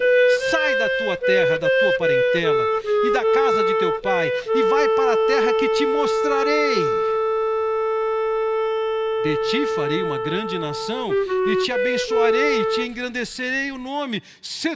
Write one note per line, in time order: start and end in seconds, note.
0.00 0.39 B4
0.39 1.20 C5
1.21 1.61 B4
1.61 2.00 C5
2.00 2.40 B4
2.42 2.82 A4
2.83 3.19 G#4
3.19 4.00 A4
4.03 4.43 B4
4.45 11.08 A4
11.08 11.25 G4
11.25 11.66 F#4
11.70 12.07 B4
12.07 12.88 A4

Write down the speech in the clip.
Sai da tua terra, da tua parentela e da casa de teu pai, e vai para a terra que te mostrarei. De ti farei uma grande nação, e te abençoarei, e te engrandecerei o nome, se